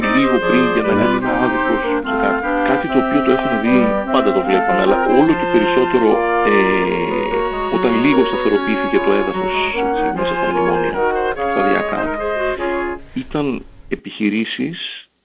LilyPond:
<<
  \new Staff \with { instrumentName = "flute" } { \time 4/4 \tempo 4 = 148 dis''4 d''2 c''4~ | c''4 f''2 e''4~ | e''4 d''4 e''4 f''4 | g''4 a''2 f''4 |
ais''1~ | ais''4 gis''2 ais''4 | fis''4 gis''2 fis''4 | f''4 dis''2 cis''4 | }
  \new Staff \with { instrumentName = "oboe" } { \time 4/4 d''8 c''4. b'4 g'4~ | g'4 f'4 g'2~ | g'2. a'4 | ais'8 c''2~ c''8 d''4~ |
d''4 cis''2.~ | cis''1~ | cis''4 c''4 cis''8 c''8 ais'8 c''8 | cis''4. c''16 ais'16 c''4 gis'4 | }
  \new Staff \with { instrumentName = "clarinet" } { \time 4/4 dis'8 g'8 gis'4 g'8 f'8 dis'4~ | dis'8 d'8 c'4 d'4 c'4~ | c'4 g4 c'4. f'8~ | f'8 e'8 f'2.~ |
f'2 fis'2~ | fis'2 f'4 fis'4 | cis'8 dis'8 f'2 fis'4 | gis'4. dis'8 gis'8 fis'8 f'4 | }
  \new Staff \with { instrumentName = "bassoon" } { \time 4/4 c'4 f4 g4 c4 | c'8 ais8 a4 b4 c'4~ | c'4 b4 c'4 a8 f8 | c'4 f2 ais4~ |
ais4. b8 ais8 gis8 fis8 gis8 | ais8 b8 cis'4 cis4 fis8 gis8 | ais4 f4 ais4 dis4 | cis4 gis2 cis4 | }
>>